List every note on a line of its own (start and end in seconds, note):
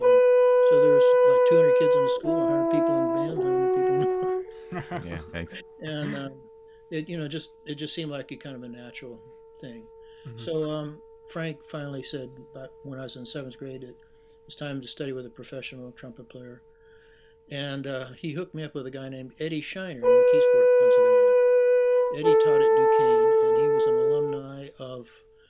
0.00 2.22 B4
2.23 3.34 E4
3.35 4.44 F#4
4.44 19.99 A4
20.02 22.22 B4
22.22 24.44 A4